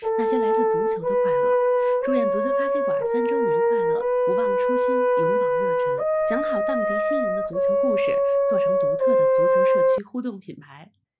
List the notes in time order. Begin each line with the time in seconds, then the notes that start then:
0.02 A4
1.02 B4
2.01 C#5
3.00 A#4
4.00 B4
5.98 D#5
7.52 C#5
8.99 C5